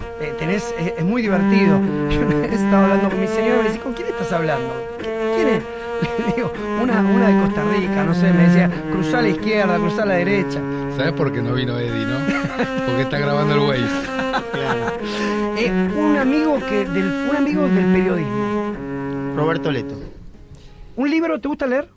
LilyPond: \new Staff \with { instrumentName = "cello" } { \time 4/4 \tempo 4 = 96 ais2 g4 d4 | g4 a4 ais2 | a4 ais4. gis8 g4 | gis8 g8 f4 dis4 gis4 |
cis2. cis'4 | c'4 gis4 cis'8 c'8 ais4 | gis4 fis8 gis8 ais8 c'8 cis'4 | fis4 gis4 cis2 | }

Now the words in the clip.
Eh, tenés, es, es muy divertido. Yo una vez estaba hablando con mi señora y me dice, ¿con quién estás hablando? ¿Qué- ¿Quién es? Le digo, una, una de Costa Rica, no sé, me decía, cruzá a la izquierda, cruzá a la derecha. ¿Sabes por qué no vino Eddie, no? Porque está grabando el Waze. Claro. Eh, un amigo que del, un amigo del periodismo. Roberto Leto. ¿Un libro te gusta leer?